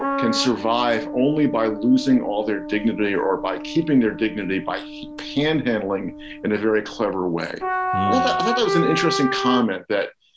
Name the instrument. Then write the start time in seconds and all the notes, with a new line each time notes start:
trombone
0.00 C#4
0.50 D4
7.61 F#4
8.63 G4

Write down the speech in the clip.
can survive only by losing all their dignity or by keeping their dignity by panhandling in a very clever way. Mm. I, thought that, I thought that was an interesting comment that